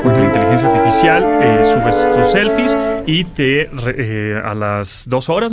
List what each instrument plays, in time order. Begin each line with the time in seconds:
0.00 bassoon C4, cello E4, horn G4, flute E5
0.29 horn A4, flute F5
0.62 bassoon C#4, horn A#4, flute G5
0.91 horn A4
1.20 cello A3, bassoon D4, flute F5
1.79 bassoon D3, cello B3, horn G#4
2.40 bassoon A3, cello C#4, horn A4, flute E5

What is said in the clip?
Porque la inteligencia artificial eh, subes tus selfies y te eh, a las dos horas,